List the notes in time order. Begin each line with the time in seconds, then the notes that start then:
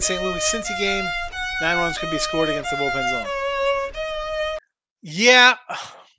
0.01 D#5
0.64 F5
1.32 F#5
1.97 D#5
2.63 F5
3.24 C#5
3.94 D#5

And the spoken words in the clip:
St. Louis Cincy game, nine runs could be scored against the bullpen zone. Yeah,